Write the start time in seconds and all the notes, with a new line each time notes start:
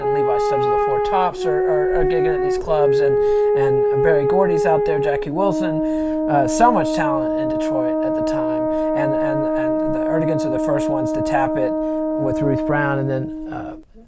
0.00 G#4
1.32 F#4
2.65 G#4
5.29 D#4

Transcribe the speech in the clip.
and Levi Stubbs of the Four Tops, are, are, are gigging at these clubs, and and Berry Gordy's out there, Jackie Wilson. Uh, so much talent in Detroit at the time, and and and the Erteguns are the first ones to tap it with Ruth Brown, and then uh,